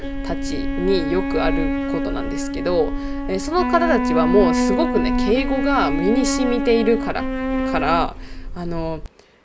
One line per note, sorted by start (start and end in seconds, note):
0.00 3.57 C#4
3.57 5.34 B3
5.34 7.14 C#4
7.16 8.05 C4